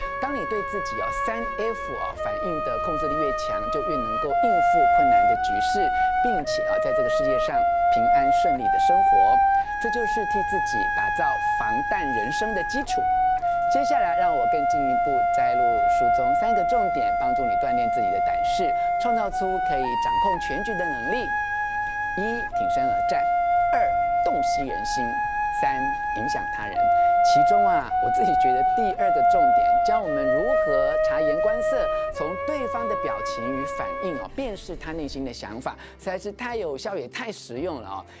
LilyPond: \new Staff \with { instrumentName = "flute" } { \time 4/4 \tempo 4 = 56 cis''2 dis''2 | f''4 fis''4 dis''4 f''4 | g''4 gis''2. | fis''8 f''2.~ f''8~ |
f''2 fis''8 ais''8 gis''4~ | gis''4 f''2 gis''4~ | gis''4 f''4 fis''4 f''4 | dis''2 cis''2 | }